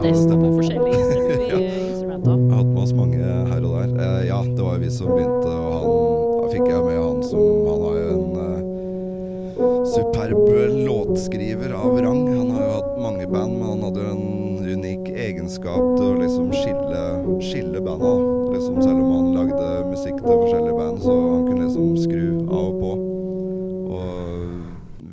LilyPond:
\new Staff \with { instrumentName = "tuba" } { \time 4/4 \tempo 4 = 80 e4 b4 fis4 b,4~ | b,2~ b,8. b4 ais16~ | ais8. b4 gis4 fis4~ fis16~ | fis8. b8 ais8 gis4 fis4 b16~ |
b8. cis'4 fis2~ fis16~ | fis4 b4 cis'4 fis4 | b4 c'4 cis'4 ais4 | b4 e4 fis2 | }